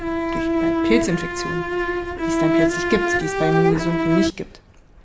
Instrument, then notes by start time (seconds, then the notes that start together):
cello
0.00 E4
1.09 F4
2.18 E4
2.69 F4
3.20 G4
3.78 E4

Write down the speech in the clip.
durch, bei Pilzinfektionen, die es dann plötzlich gibt, die es bei Immungesunden nicht gibt.